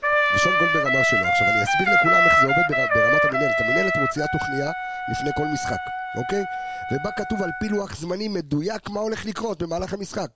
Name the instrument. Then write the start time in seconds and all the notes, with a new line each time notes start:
trumpet
0.02 D5
0.85 E5
1.24 F5
1.66 G5
1.86 F5
2.05 E5
2.48 F5
2.71 E5
2.89 D5
3.32 E5
4.15 F#5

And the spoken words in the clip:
ושון גולדברג אמר שלא. עכשיו אני אסביר לכולם איך זה עובד בר- ברמת המינהלת. המינהלת מוציאה תוכניה לפני כל משחק, אוקיי? ובה כתוב על פי לוח זמנים מדויק מה הולך לקרות במהלך המשחק.